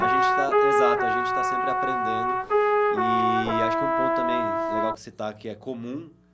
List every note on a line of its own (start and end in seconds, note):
0.00 0.48 F#4
0.51 0.98 G#4
0.98 2.47 F#4
2.50 2.96 G#4
2.96 3.46 F#4
3.47 4.95 E4